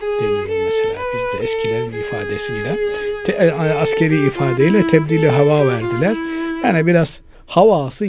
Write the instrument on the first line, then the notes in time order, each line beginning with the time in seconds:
violin
0.00 G#4
0.48 A4
0.95 B4
1.40 A4
1.91 G#4
3.60 A4
4.10 G4
4.35 F4
4.59 E4
5.08 A4
5.58 G4
5.80 F4
6.04 E4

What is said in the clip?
deniyor mesela bizde eskilerin ifadesiyle. Te, e, askeri ifadeyle tebdili hava verdiler. Yani biraz hava alsın